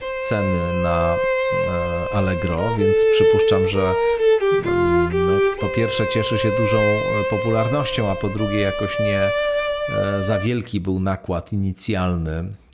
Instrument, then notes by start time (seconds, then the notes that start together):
violin
0.00 C5
2.57 A#4
2.78 A4
3.73 A#4
4.19 A4
4.40 G4
4.64 F4
5.11 G4
5.58 C5
8.37 D5